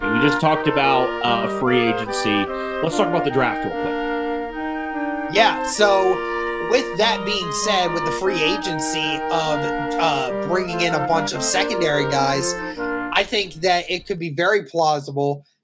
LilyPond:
<<
  \new Staff \with { instrumentName = "flute" } { \time 4/4 \tempo 4 = 146 ais'4. c''8 d''4 dis''4 | f''4 g''4 dis''4 f''4 | g''4 f''2 g''4~ | g''4 a''4 ais''2~ |
ais''2 c'''4 ais''4 | gis''4 g''2 f''4~ | f''4 d''8 dis''8 f''4. dis''8 | d''4 c''2 ais'4 | }
  \new Staff \with { instrumentName = "oboe" } { \time 4/4 f'4 g'8 a'8 ais'2 | d''8 c''8 d''4 c''4 ais'4~ | ais'1~ | ais'4 c''4 d''2~ |
d''4 dis''2 d''4 | dis''4 ais'2.~ | ais'2 c''8 a'8 ais'8 c''8~ | c''8 ais'4. a'4 f'4 | }
  \new Staff \with { instrumentName = "clarinet" } { \time 4/4 d'4 dis'4 f'4 g'4 | gis'4 g'2 f'4 | dis'4 d'2 dis'4~ | dis'2 f'2~ |
f'4 ais'4 gis'4 f'4 | dis'2. d'4~ | d'4 g'4 f'8 dis'8 d'8 c'8 | d'8 f'8 g'8 c'8 f'8 dis'8 d'4 | }
  \new Staff \with { instrumentName = "bassoon" } { \time 4/4 ais4 dis4 ais4 g4 | ais4 b4 c'4 d'4 | dis'4 ais2 dis'4 | d'4 c'4 ais2~ |
ais4 g4 gis8 g8 gis8 ais8 | c'8 d'8 dis'4 dis4 ais4~ | ais4 g4 a8 f8 g8 a8 | ais4 dis4 f4 ais,4 | }
>>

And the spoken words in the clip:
We just talked about uh, free agency. Let's talk about the draft real quick. Yeah. So, with that being said, with the free agency of uh, bringing in a bunch of secondary guys, I think that it could be very plausible